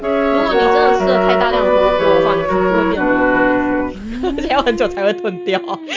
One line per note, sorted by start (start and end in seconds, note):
0.00 0.49 C#4
0.00 0.48 G#4
0.00 0.98 C#5
0.00 0.50 E5
0.48 0.98 A#3
0.48 1.96 F#4
0.48 0.99 F#5
0.98 1.48 F#3
0.98 1.47 A#4
0.98 1.48 E5
1.48 1.97 B3
1.48 2.48 B4
1.48 1.98 D5
1.96 2.46 E3
1.96 2.45 G4
1.96 2.96 C#5
2.45 2.96 F#3
2.45 2.70 F#4
2.45 2.95 A#4
2.70 2.94 E4
2.95 3.95 B2
2.95 3.93 D4
2.95 3.93 F#4
2.95 3.95 B4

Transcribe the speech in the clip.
如果你真的吃了太大量的胡萝卜的话，你皮肤会变胡萝卜颜色哦，而且要很久才会褪掉。